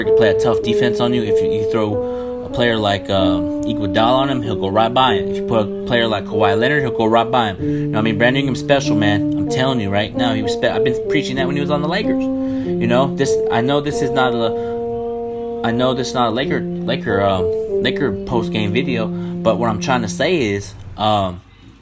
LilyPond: \new Staff \with { instrumentName = "tuba" } { \time 4/4 \tempo 4 = 95 a4 gis4 a4 b4 | cis'4 d'2 fis4 | g2 a2 | d2 d'4 ais4 |
c'8 ais8 a8 g8 f4 c'4 | f4 a4 ais2~ | ais2 f4 ais8 a8 | g4 f2. | }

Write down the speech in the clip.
He can play a tough defense on you. If you, you throw a player like um, Iguodala on him, he'll go right by him. If you put a player like Kawhi Leonard, he'll go right by him. You know, I mean, Brandon Ingram's special, man. I'm telling you right now, he was. Spe- I've been preaching that when he was on the Lakers. You know, this. I know this is not a. I know this is not a Laker Laker um, Laker post game video, but what I'm trying to say is, um,